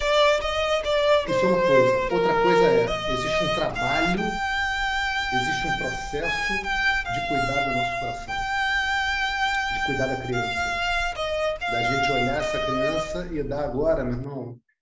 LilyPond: \new Staff \with { instrumentName = "violin" } { \time 4/4 \tempo 4 = 145 d''4 dis''4 d''4 c''4~ | c''4 ais'2 dis''4~ | dis''4 f''4 g''2~ | g''2. gis''4 |
g''4 f''2. | g''1~ | g''4 f''2 dis''4 | f''2 dis''2 | }